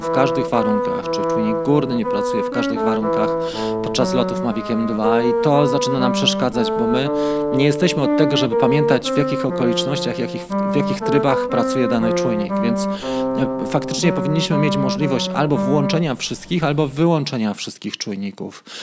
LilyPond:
\new Staff \with { instrumentName = "bassoon" } { \time 4/4 \tempo 4 = 120 e4 b4 e2 | b4 cis'8 a8 e4 a,4 | fis4 gis4 ais4 b4 | g4 a4 d2 |
d'4 ais4 c'4 f4~ | f4 g4 a8 b8 c'4 | f4 g4 c2 | fis4 g4 fis4 g4 | }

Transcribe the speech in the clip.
w każdych warunkach, czy czujnik górny nie pracuje w każdych warunkach podczas lotów Maviciem 2 i to zaczyna nam przeszkadzać, bo my nie jesteśmy od tego, żeby pamiętać w jakich okolicznościach, jakich, w jakich trybach pracuje dany czujnik, więc e, faktycznie powinniśmy mieć możliwość albo włączenia wszystkich, albo wyłączenia wszystkich czujników